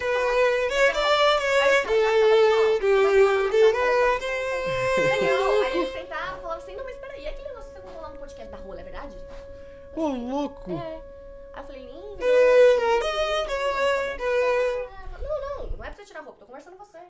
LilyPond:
\new Staff \with { instrumentName = "violin" } { \time 4/4 \tempo 4 = 129 b'4. cis''8 d''4 cis''4 | a'2 g'4. a'8 | b'4 c''2.~ | c''4 cis''2.~ |
cis''1~ | cis''1~ | cis''2~ cis''16 b'4~ b'16 ais'8 | dis''4 cis''4. b'4. | }